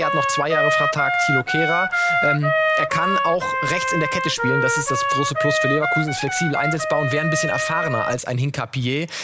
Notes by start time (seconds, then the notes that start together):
0.00 C#5
0.49 D#5
0.96 F5
1.46 F#5
1.91 F5
2.42 D#5
2.89 C#5
3.40 C5
4.38 A#4
4.85 C#5
5.34 D#5
5.81 F5
6.06 F#5
6.17 G#5
6.28 F#5
6.53 F5
6.79 D#5